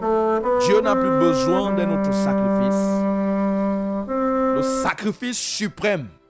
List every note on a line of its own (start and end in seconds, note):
0.00 0.41 A3
0.42 0.81 B3
0.81 1.63 C4
1.63 4.06 G3
4.06 4.87 C4